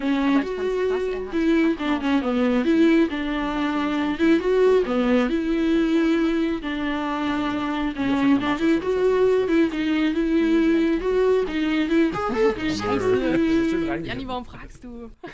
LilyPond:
\new Staff \with { instrumentName = "viola" } { \time 4/4 \tempo 4 = 136 cis'4 fis'2 e'4 | d'8 cis'8 b4 e'4 d'4~ | d'4. e'8 fis'4 b4 | e'2. d'4~ |
d'2 cis'4 d'8 e'8 | fis'4. e'8 dis'4 e'4~ | e'4 fis'4 dis'4 e'8 gis'8 | a'8 dis'8 gis'8 fis'8 e'2 | }